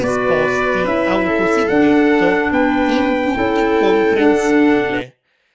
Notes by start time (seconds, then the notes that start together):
0.00 B3 F#4 B4 D5
0.83 C#4 E4 E5
1.27 A4
1.68 D4 F#5
2.51 B3 B4 G5
3.34 C#4 E4 A4
4.17 D4 F#5